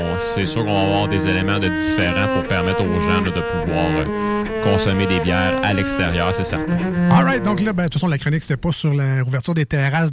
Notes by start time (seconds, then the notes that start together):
0.00 A#3
0.45 D#3
1.62 D#4
2.06 C4
2.45 A#3
2.85 G#3
3.26 A#3
3.67 D#3
4.05 G#3
4.47 A3
4.88 A#3
5.26 C4
5.70 C#4
6.08 A#3
6.52 D#3
6.67 F3
6.81 F#3
6.91 F3
7.30 A#2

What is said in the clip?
c'est sûr qu'on va avoir des éléments de différents pour permettre aux gens là, de pouvoir euh, consommer des bières à l'extérieur, c'est certain. All right. Donc là, ben, de toute façon, la chronique, c'était pas sur la rouverture des terrasses